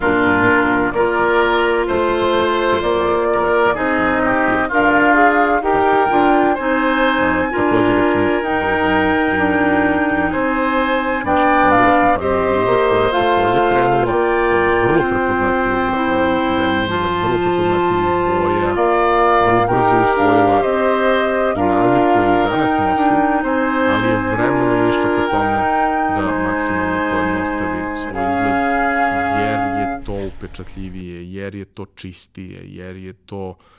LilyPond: <<
  \new Staff \with { instrumentName = "flute" } { \time 4/4 \tempo 4 = 64 ais'4 d''4 c''4 d''4 | dis''4 f''4 g''4 gis''4~ | gis''4 g''2 gis''4 | g''8 f''8 dis''4 f''4 g''4~ |
g''2 a''2 | f''4 g''8 f''8 dis''4 f''4 | g''4 gis''2 g''4 | gis''2 f''2 | }
  \new Staff \with { instrumentName = "oboe" } { \time 4/4 f'4 ais'4 c''4. ais'8 | gis'8 g'8 f'4 ais'4 c''4 | ais'2. c''4 | d''4 c''2 d''4 |
c''1 | d''4 ais'4 c''4 ais'4~ | ais'4 c''4 ais'2 | c''2 gis'2 | }
  \new Staff \with { instrumentName = "clarinet" } { \time 4/4 d'4 f'2. | dis'4 ais'8 gis'8 g'8 f'8 dis'4 | f'4 dis'2. | d'4 g'4 f'2~ |
f'4 e'4 f'2~ | f'4 g'2 f'4 | dis'2 f'4 dis'4~ | dis'2 cis'2 | }
  \new Staff \with { instrumentName = "bassoon" } { \time 4/4 ais,4 ais4 a4 ais4 | c'4 d'4 dis'8 d'8 c'4 | d'4 dis'4 d'4 c'4 | b4 c'8 ais8 a4 ais4 |
c'2 f2 | ais4 dis'8 d'8 c'4 d'4 | dis'8 d'8 c'4 d'4 dis'4 | gis2 cis2 | }
>>